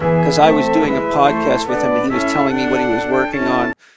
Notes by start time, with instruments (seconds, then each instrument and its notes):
0.00 double bass E3, horn B3, flute G#4, trumpet E5
0.39 double bass A3, horn C4, flute A4
0.84 double bass G#3, horn E4, flute B4
1.23 double bass A3, flute A4, trumpet C5
1.65 double bass B3, horn D4, trumpet D5
1.88 flute B4
2.08 double bass C#4, horn E4, flute A4, trumpet E5
2.49 horn D4, double bass D4, trumpet F#5
3.12 trumpet G5
3.32 double bass C#4, horn E4, trumpet A5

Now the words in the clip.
because I was doing a podcast with him, and he was telling me what he was working on,